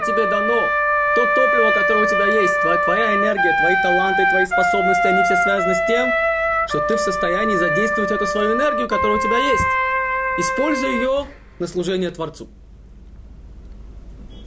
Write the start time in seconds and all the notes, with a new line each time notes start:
0.00 D5
3.36 G5
4.50 F5
5.57 E5
6.69 D5
8.90 C5